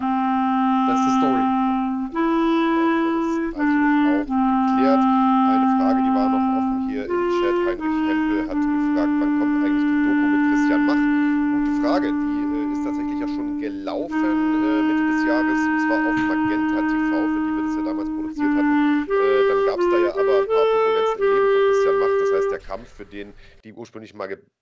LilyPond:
\new Staff \with { instrumentName = "clarinet" } { \time 4/4 \tempo 4 = 85 c'2. e'4~ | e'4 d'4 c'2~ | c'2 f'4 dis'4 | d'1~ |
d'1 | dis'1~ | dis'2 d'4 g'4 | f'8 g'8 a'4 g'2 | }